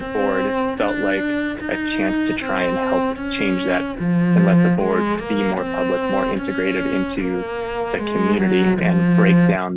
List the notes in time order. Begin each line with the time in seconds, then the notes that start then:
0.00 C4
0.77 D4
1.60 D#4
2.40 C4
3.16 C#4
3.99 F3
4.79 G#3
5.19 A#3
5.57 C4
6.37 C#4
7.20 A#3
7.98 G#3
8.37 F#3
8.79 F3